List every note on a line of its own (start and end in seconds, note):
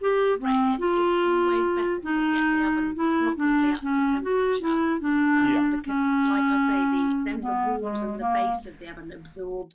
0.00 0.38 G4
0.38 0.78 C4
0.78 2.01 F4
2.02 2.94 D#4
2.95 3.35 E4
3.35 3.77 D4
3.81 4.22 C#4
4.22 4.59 F#4
4.59 5.00 E4
5.00 5.82 D4
5.85 7.39 C#4
7.39 7.79 B3
7.79 8.19 G#3
8.19 8.60 A#3